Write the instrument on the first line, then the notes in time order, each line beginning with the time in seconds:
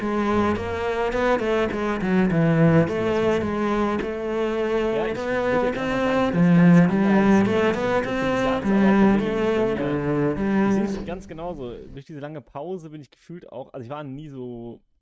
cello
0.00 G#3
0.56 A#3
1.12 B3
1.39 A3
1.72 G#3
2.01 F#3
2.31 E3
2.88 A3
3.41 G#3
4.01 A3
5.15 B3
5.75 C4
6.33 F3
6.89 G3
7.46 A3
7.74 B3
8.04 C4
8.63 G3
9.19 A3
9.79 D3
10.36 G3